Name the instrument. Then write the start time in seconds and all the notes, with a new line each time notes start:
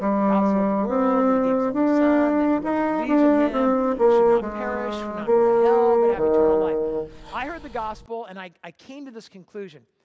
bassoon
0.00 G3
0.88 C4
1.72 D4
2.63 D#4
3.07 D4
3.51 C4
3.98 A#3
4.40 G#3
5.25 A#3
6.16 D#3